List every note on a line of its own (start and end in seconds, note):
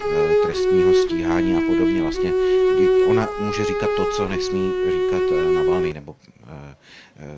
0.00 0.51 G#4
0.53 1.06 F#4
1.09 2.14 E4
2.14 3.21 F#4
3.21 4.28 G#4
4.31 5.91 F#4